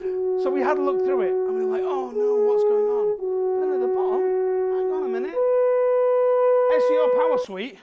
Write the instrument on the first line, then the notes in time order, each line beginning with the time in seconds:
horn
0.00 F#4
2.11 G#4
3.18 F#4
5.32 B4